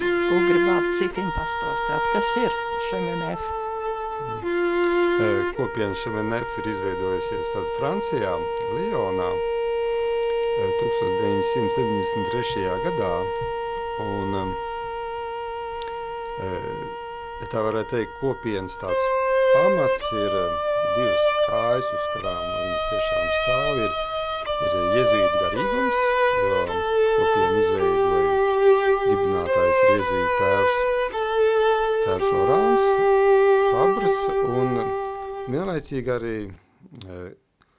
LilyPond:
\new Staff \with { instrumentName = "violin" } { \time 4/4 \tempo 4 = 54 f'4 ais'2 a'4 | f'4 ais'2.~ | ais'1~ | ais'1~ |
ais'4 c''4 d''2 | dis''2 d''4 b'4 | a'4 g'4. c''8 b'4 | a'4 g'2. | }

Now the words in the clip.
ko gribētu citiem pastostāt? Kas ir Šeminef? Eh, Kopiena Šemenef ir izveidojusies tad Francijā, Lionā, eh, 1973. gadā. Un, eh, ja tā varētu teikt, kopienas tāds pamats ir eh, divas kājas, uz kurām viņi tiešām stāv. Ir, ir jezuīta garīgums, jo kopienu izveidoja dibinātājs ir jezuīta tēvs, tēvs Lorāns Fabrs un, un vienlaicīgi arī e,